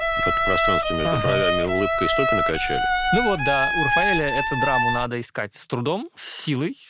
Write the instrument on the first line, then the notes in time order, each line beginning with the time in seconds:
violin
0.00 E5
0.82 D#5
1.67 E5
2.54 F#5
3.38 G#5
4.22 A5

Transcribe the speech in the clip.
это пространство между ага. бровями и улыбкой столько накачали. Ну вот, да, у Рафаэля эту драму надо искать с трудом, с силой.